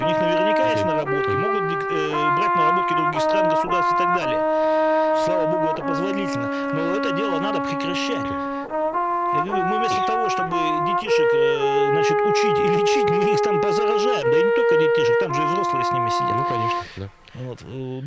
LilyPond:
\new Staff \with { instrumentName = "trombone" } { \time 4/4 \tempo 4 = 114 dis'2 g'2 | f'2 dis'4 f'4 | dis'2. cis'4~ | cis'1~ |
cis'8 dis'8 f'4 fis'2 | f'4 ais'4 gis'2~ | gis'2. ais'4~ | ais'4 f'2. | }